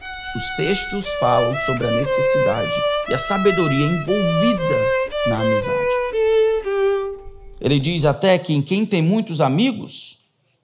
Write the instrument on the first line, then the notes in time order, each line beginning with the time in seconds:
violin
0.00 F#5
1.04 D5
1.53 E5
1.81 D5
2.04 C5
2.54 D5
3.05 E5
4.07 D5
4.57 C5
5.11 D5
5.38 C5
5.62 B4
6.12 A4
6.63 G4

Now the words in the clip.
os textos falam sobre a necessidade e a sabedoria envolvida na amizade. Ele diz até que em quem tem muitos amigos,